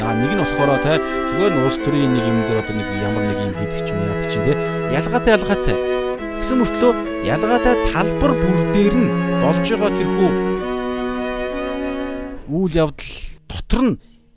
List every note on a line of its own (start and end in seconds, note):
0.00 0.89 B3
0.00 0.88 D4
0.00 1.77 G4
0.00 0.89 G5
0.89 1.78 C4
0.89 2.63 E4
0.89 1.76 E5
1.76 2.64 A3
1.76 2.64 C5
1.76 3.53 F#5
2.63 3.52 B3
2.63 3.51 D#4
2.63 7.49 B4
3.53 5.29 E3
3.53 5.28 G#4
3.53 5.28 E5
5.28 6.18 B3
5.28 6.16 F#4
5.28 6.16 D#5
6.17 7.06 G#3
6.17 8.81 E4
6.17 7.04 E5
7.04 7.94 A3
7.04 7.92 C#5
7.49 7.93 A4
7.94 8.82 E3
7.94 9.70 G#4
7.94 8.82 B4
8.81 9.69 F3
8.81 10.57 C#4
8.81 9.70 C#5
9.69 10.57 F#3
9.69 12.35 F#4
9.69 10.59 A#4
10.59 12.35 B3
10.59 11.49 B3
10.59 12.35 D#5
11.50 12.38 C#4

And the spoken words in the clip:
Аа нэг нь болохоор те зүгээр нь улс төрийн нэг юм дээр одоо нэг ямар нэг юм хийдэг ч юм яадаг чинь те ялгаатай ялгаатай. Тэгсэн мөртлөө ялгаатай талбар бүр дээр нь болж байгаа тэрхүү үйл явдал дотор нь